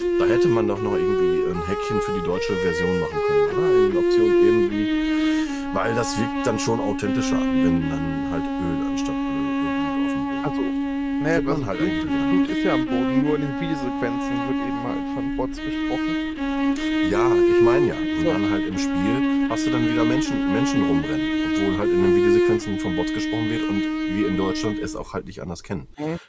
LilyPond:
\new Staff \with { instrumentName = "viola" } { \time 4/4 \tempo 4 = 77 f'4 fis'4 gis'4 ais'4 | gis'8 fis'8 f'4 dis'4 cis'4~ | cis'4 c'4 cis'2~ | cis'2. dis'8 cis'8 |
dis'8 c'8 cis'2. | dis'4 cis'8 dis'8 f'4 dis'4 | cis'4 dis'4 cis'4 dis'4 | f'4 dis'2. | }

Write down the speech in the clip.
Da hätte man doch noch irgendwie ein Häkchen für die deutsche Version machen können, oder? In den Optionen eben wie, weil das wirkt dann schon authentischer, wenn dann halt Öl anstatt äh, Blut auf dem Boden Also, liegt. Naja, Kennt man also halt Blut, eigentlich nicht anders. Blut ist ja am Boden, nur in den Videosequenzen wird eben halt von Bots gesprochen. Ja, ich meine ja. Und So. dann halt im Spiel hast du dann wieder Menschen, Menschen rumrennen, obwohl halt in den Videosequenzen von Bots gesprochen wird und wir in Deutschland es auch halt nicht anders kennen, Mhm.